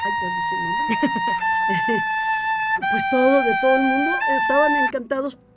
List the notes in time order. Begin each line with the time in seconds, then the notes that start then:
0.00 A#5
1.40 A5
2.81 G5
4.20 A5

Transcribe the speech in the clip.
ay, ya dije el nombre, pues todo, de todo el mundo, estaban encantados